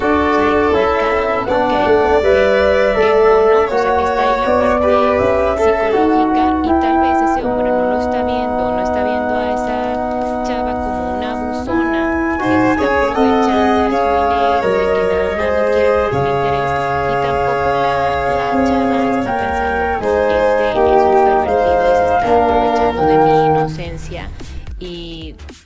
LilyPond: <<
  \new Staff \with { instrumentName = "flute" } { \time 4/4 \tempo 4 = 81 d''4 e''4 fis''4 e''4~ | e''4 fis''4 d''4 e''4 | fis''4 g''4 fis''2~ | fis''2.~ fis''8. gis''16~ |
gis''4.~ gis''16 fis''4 f''4 dis''16~ | dis''4.~ dis''16 f''2~ f''16~ | f''2 g''4 gis''4 | g''4 f''2 g''4 | }
  \new Staff \with { instrumentName = "violin" } { \time 4/4 a'2 d''2~ | d''4 cis''4. b'4 a'8~ | a'8 b'2.~ b'8~ | b'1~ |
b'8. c''8 cis''8 dis''4 cis''4~ cis''16~ | cis''8. c''4 cis''2~ cis''16~ | cis''2. c''4 | g'4 c''4 ais'2 | }
  \new Staff \with { instrumentName = "trombone" } { \time 4/4 fis'4 e'4 d'4 b'4 | a'4 fis'4. g'4 a'8 | fis'4 e'4 dis'2~ | dis'2.~ dis'8. e'16~ |
e'8. fis'8 gis'8 a'8 gis'4. ais'16~ | ais'8. gis'2.~ gis'16~ | gis'2 ais'4 dis'4~ | dis'2 d'4 ais4 | }
  \new Staff \with { instrumentName = "tuba" } { \time 4/4 d'4 cis'4 b8 a8 g4 | a4 ais4 b4 cis'4 | dis'4 e'4 b2~ | b2.~ b8. e'16~ |
e'8. dis'8 cis'8 c'4 cis'4 fis16~ | fis8. gis4 cis2~ cis16~ | cis4 c'4 ais4 gis4 | ais4 gis4 ais4 dis4 | }
>>